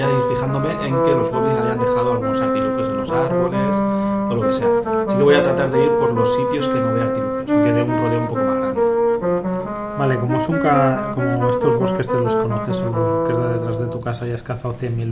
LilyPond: \new Staff \with { instrumentName = "bassoon" } { \time 4/4 \tempo 4 = 137 b4 gis4 e4 a4 | b4 c'2 e8 f8 | g2 c'8 ais8 a8 g8 | f4 ais4 b4 c'4~ |
c'4 d'4 dis'4 c'4 | ais4 f8 fis8 gis4. dis'8 | cis'8 c'8 gis8 cis'8 b8 ais8 fis8 b8 | a8 gis8 fis8 e2~ e8 | }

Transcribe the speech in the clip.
a ir fijándome en que los goblins hayan dejado algunos artilugios en los árboles o lo que sea. Así que voy a tratar de ir por los sitios que no vea artilugios, aunque dé un rodeo un poco más grande. Vale, como, es un ca- como estos bosques te los conoces, son los bosques de detrás de tu casa y has cazado cien mil